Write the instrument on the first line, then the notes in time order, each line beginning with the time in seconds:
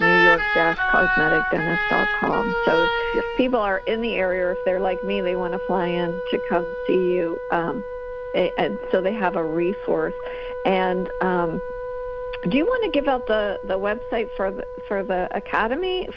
oboe
0.00 A4
0.37 G#4
0.77 F#4
1.57 G#4
2.31 A#4
3.43 B4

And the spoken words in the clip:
New York Cosmetic Dentist.com. So if yep. people are in the area, or if they're like me, they want to fly in to come see you. Um, and so they have a resource. And um, do you want to give out the, the website for the for the academy?